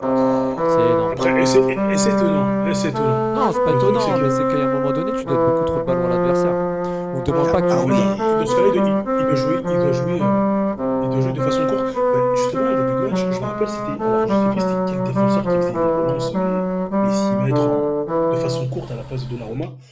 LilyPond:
\new Staff \with { instrumentName = "bassoon" } { \time 4/4 \tempo 4 = 103 c4 e4 c4 g4~ | g4 a4 b4 c'4~ | c'4 e4 f2~ | f8 e8 f8 g8 a8 b8 g8 c'8~ |
c'8 f4 g4 c4 c'8~ | c'8 b4 c'4 fis8 gis4 | a8 g8 fis4 g8 f8 e4 | fis4 g4 d4 e4 | }